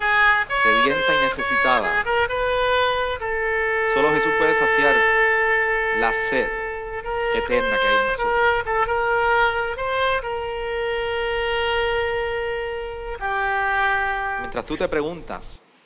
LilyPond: \new Staff \with { instrumentName = "oboe" } { \time 4/4 \tempo 4 = 132 gis'4 cis''4 c''4 cis''4 | gis'8 ais'8 b'2 a'4~ | a'1~ | a'2.~ a'8 ais'8~ |
ais'8 c''4. ais'4 a'8 ais'8~ | ais'4. c''4 ais'4.~ | ais'1~ | ais'4 g'2. | }